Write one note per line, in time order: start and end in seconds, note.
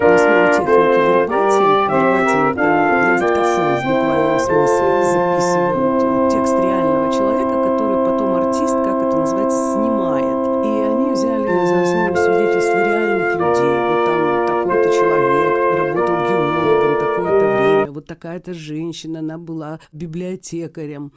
0.00 0.63 A#3
0.00 0.64 D4
0.00 1.28 F4
0.00 0.63 A#4
0.64 1.29 A3
0.64 1.26 C4
0.64 1.29 C5
1.26 1.91 G3
1.26 2.53 G4
1.26 1.60 A#4
1.26 1.89 D5
1.60 1.90 D5
1.89 2.55 C4
1.89 2.22 C5
1.89 2.52 E5
2.24 2.55 A#4
2.55 2.89 D4
2.55 3.82 F4
2.55 3.18 A4
2.55 3.20 F5
2.90 3.20 C4
3.18 3.82 A#3
3.18 3.82 D5
3.18 4.48 G5
3.82 4.13 C4
3.82 4.45 E4
3.82 13.39 C5
4.13 4.45 A#3
4.45 4.79 A3
4.45 5.72 F4
4.45 5.76 A5
4.80 5.09 G3
5.09 5.73 F3
5.73 11.46 C4
5.73 11.48 E4
5.73 11.46 G5
11.46 12.10 F3
11.46 17.23 F4
11.46 12.10 A5
12.12 13.39 A3
12.12 13.39 F5
13.39 14.67 A#3
13.39 14.65 A#4
13.39 14.67 D5
14.65 15.94 A3
14.65 15.93 C5
14.65 15.95 C5
15.94 16.58 A#3
15.94 17.85 A#4
15.94 17.22 D5
16.62 17.25 A3
17.24 17.85 G3
17.24 17.85 G4
17.24 17.85 D#5